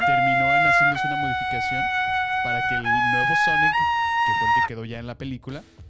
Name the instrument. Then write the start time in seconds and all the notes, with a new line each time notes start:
trumpet
0.00 F5
0.94 F#5
2.83 G#5
3.72 A#5